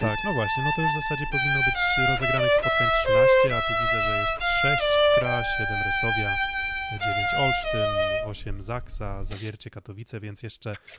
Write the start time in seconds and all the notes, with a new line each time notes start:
0.00 A5
1.31 G5
1.74 F5
2.21 E5
2.38 D5
2.62 E5
3.05 C5
3.49 E5
4.40 F5
4.79 D5
5.24 G5
7.00 F5
7.63 D#5